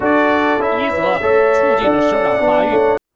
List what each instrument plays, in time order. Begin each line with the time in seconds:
0.00 tuba D4, trombone F#4, horn A4, trumpet D5
0.59 tuba C#4, trombone E4, trumpet E5
0.90 horn B4
1.21 tuba A3, trombone A4, horn C#5
1.80 tuba D4, horn D5, trumpet F#5
2.10 tuba C#4
2.39 tuba B3, trombone D4
2.70 tuba A3, horn C#5